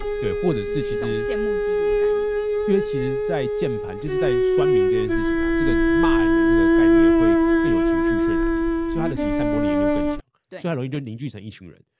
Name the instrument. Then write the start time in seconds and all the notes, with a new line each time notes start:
viola
0.00 G#4
4.07 F#4
5.08 E4
9.15 D4